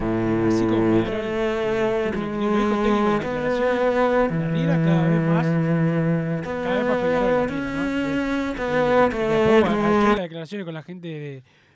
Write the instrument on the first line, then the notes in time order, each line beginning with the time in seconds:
cello
0.00 A2
1.05 A3
2.14 G#3
3.22 B3
4.29 E3
6.44 B3
7.48 C#4
8.57 B3
9.12 A3
9.67 G#3